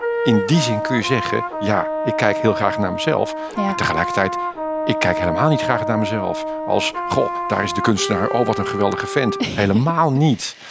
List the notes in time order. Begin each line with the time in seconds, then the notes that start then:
0.00 A#4
0.51 D#4
1.02 F4
1.51 D#4
3.56 F4
4.55 D#4
6.94 F4
7.95 G4